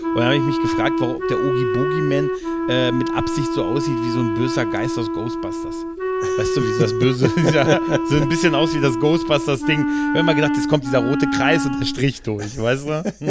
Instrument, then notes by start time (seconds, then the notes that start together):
clarinet
0.00 E4
1.17 F#4
2.40 E4
5.97 F#4
7.20 E4
9.59 D4
10.79 C#4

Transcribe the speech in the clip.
Und dann habe ich mich gefragt, warum, ob der Oogie Boogie Man äh, mit Absicht so aussieht wie so ein böser Geist aus Ghostbusters. Weißt du, wie so das böse, dieser, so ein bisschen aus wie das Ghostbusters-Ding. Ich habe immer gedacht, jetzt kommt dieser rote Kreis und der Strich durch, weißt du?